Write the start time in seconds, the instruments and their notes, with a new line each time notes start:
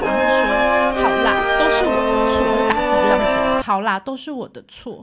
0.00 cello C4, trombone D#4, violin C5 G#5
0.47 trombone F4, violin D5
0.91 trombone G4, violin D#5 G5
1.40 cello A#3
1.83 cello A3, trombone C4, violin A5
2.73 cello B3, trombone D4, violin D5
3.17 cello C4, trombone E4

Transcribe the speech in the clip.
然后他就说，好啦，都是我的错。他就打字就这样写哦，好啦，都是我的错。